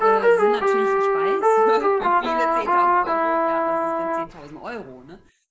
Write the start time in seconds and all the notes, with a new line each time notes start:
0.00 A4
0.22 A#4
0.38 G#4
0.61 G4
1.41 A4
1.81 G4
2.03 F4
2.24 E4
2.66 F4
3.06 E4